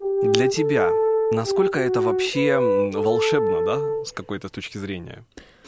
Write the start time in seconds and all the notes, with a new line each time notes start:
0.00 G4
0.54 A4
1.44 G4
1.73 F#4
2.33 B4
2.92 A4